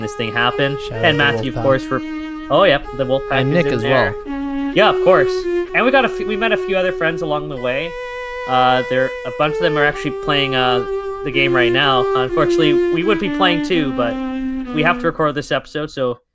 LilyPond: \new Staff \with { instrumentName = "viola" } { \time 4/4 \tempo 4 = 127 gis'2 ais'4 dis'4~ | dis'2 gis'2~ | gis'4 cis'4 fis'4. f'8 | fis'1 |
b'1 | a'4 g'2. | f'4 g'4 f'4. e'8 | d'4 c'2 b4 | }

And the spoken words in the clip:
this thing happen. Shout and Matthew, of course, for oh yep, the Wolfpack and Nick as there. well. Yeah, of course. And we got a f- we met a few other friends along the way. Uh, there a bunch of them are actually playing uh the game right now. Unfortunately, we would be playing too, but we have to record this episode. So